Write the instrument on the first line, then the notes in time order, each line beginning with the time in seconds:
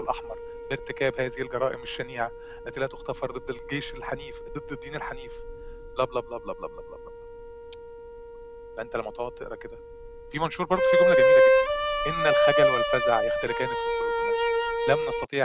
violin
0.00 A#4
10.76 C5
11.66 D5
13.45 A#4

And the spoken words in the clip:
الأحمر بارتكاب هذه الجرائم الشنيعة التي لا تُغتفر ضد الجيش الحنيف ضد الدين الحنيف." بلا، بلا، بلا، بلا، بلا، بلا، بلا، بلا. فأنت لمّا تقعد تقرأ كده في منشور برضه فيه جملة جميلة جدًا: "إن الخجل والفزع يختلجان في قلوبنا. لم نستطيع